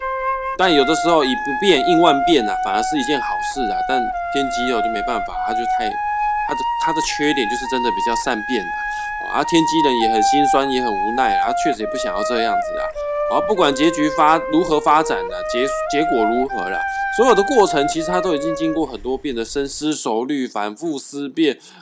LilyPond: \new Staff \with { instrumentName = "flute" } { \time 4/4 \tempo 4 = 102 c''4 f''4 gis''4 f''4 | fis''4 gis''4 fis''4 f''4~ | f''4 fis''4 gis''4 ais''4 | gis''4 ais''4 gis''2 |
ais''4 g''4 gis''4 g''8 f''8 | dis''4 f''8 dis''8 d''4 c''4~ | c''4 ais'4 dis''4 f''4 | g''2 f''8 dis''8 cis''4 | }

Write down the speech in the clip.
但有的时候以不变应万变呐，反而是一件好事啊。但天机哦就没办法，他就太他的他的缺点就是真的比较善变啊。啊，天机人也很心酸，也很无奈啊，确实也不想要这样子啊。啊，不管结局发如何发展呢，结结果如何了，所有的过程其实他都已经经过很多遍的深思熟虑、反复思辨。